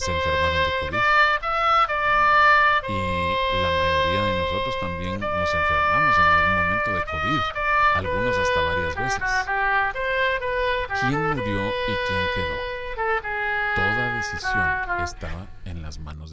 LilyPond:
\new Staff \with { instrumentName = "oboe" } { \time 4/4 \tempo 4 = 127 c''2 d''4 e''4 | d''2 c''2~ | c''2. d''4~ | d''2. dis''4 |
d''4 b'2 g'8 fis'8 | g'4 c''4 b'4 g'8 a'8 | b'2.~ b'8 a'8 | gis'2~ gis'8 fis'4 f'8 | }